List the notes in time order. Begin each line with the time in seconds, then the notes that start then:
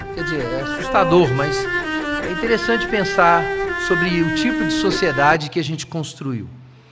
0.00 G4
0.18 F4
0.43 E4
0.61 D4
0.82 C4
1.25 G4
1.65 F4
1.83 D#4
2.02 D4
2.26 D#4
2.47 F4
2.88 G4
3.68 F4
4.08 D#4
4.93 F4